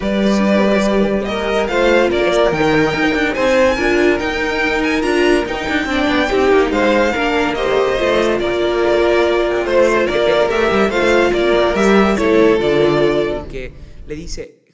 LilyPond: <<
  \new Staff \with { instrumentName = "violin" } { \time 4/4 \tempo 4 = 143 d''2. dis''4 | f''4 d''4 g''2 | gis''2 g''4. gis''8 | ais''4 g''2. |
f''2 dis''2 | d''2. c''4 | d''4 e''4 f''4 d''4 | e''4 cis''4 d''2 | }
  \new Staff \with { instrumentName = "violin" } { \time 4/4 b'2. ais'4 | c''4 ais'2. | c''4 ais'2.~ | ais'2 d''4 g'4 |
c''4 ais'4 c''2 | ais'2. c''4 | ais'2 c''4 ais'4~ | ais'4 a'2. | }
  \new Staff \with { instrumentName = "viola" } { \time 4/4 g'1 | f'2 dis'2~ | dis'4 f'4 dis'2 | f'4 dis'4 d'4 dis'4~ |
dis'4 d'4 g'4 f'4~ | f'1~ | f'4 g'4 f'2 | g'4 e'4 f'2 | }
  \new Staff \with { instrumentName = "cello" } { \time 4/4 g1 | a4 ais4 dis4 dis'8 d'8 | c'4 d'4 dis'2 | d'4 dis'8 d'8 c'8 b8 c'8 ais8 |
gis4 ais2 a4 | ais2. a4 | ais4 a8 g8 a4 ais4 | g4 a4 d2 | }
>>